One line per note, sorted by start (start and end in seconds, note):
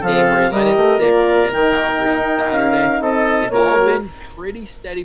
0.00 0.51 F3
0.00 0.52 C4
0.00 0.50 A4
0.00 0.52 F5
0.50 0.76 G3
0.50 1.00 G4
0.50 3.00 A#4
0.50 1.00 D#5
0.76 0.98 A3
0.98 1.48 A#3
0.98 1.49 F4
0.98 1.50 D5
1.49 2.03 D#3
1.49 3.49 D#4
1.49 2.51 G5
2.03 2.51 D#4
2.51 3.00 C#4
2.51 3.01 F5
3.00 3.49 C4
3.00 3.51 A4
3.00 3.49 D#5
3.49 3.99 A#3
3.49 3.77 F4
3.49 4.02 A#4
3.49 3.99 C#5
3.77 4.02 F#4